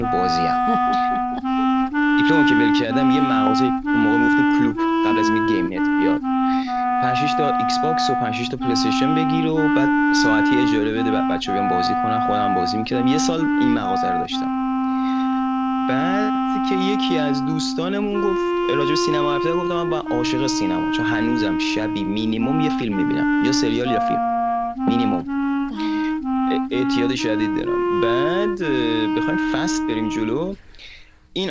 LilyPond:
\new Staff \with { instrumentName = "clarinet" } { \time 4/4 \tempo 4 = 63 b4. c'8 d'4 c'4 | d'4 e'4 d'8 c'8 b4~ | b4 c'4 d'4. c'8 | b4. c'8 d'8 b8 c'4~ |
c'2. f'4~ | f'4 dis'2~ dis'8 c'8 | d'4 ais4 c'8 cis'8 dis'8 c'8 | cis'8 dis'8 f'4 dis'2 | }